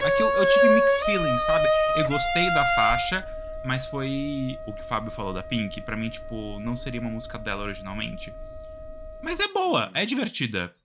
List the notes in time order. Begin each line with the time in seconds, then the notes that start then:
0.00 C#5
1.01 D#5
2.10 F5
3.12 D#5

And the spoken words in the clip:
Aqui eu, eu tive mixed feelings, sabe? Eu gostei da faixa, mas foi o que o Fábio falou da Pink. para mim, tipo, não seria uma música dela originalmente. Mas é boa, é divertida.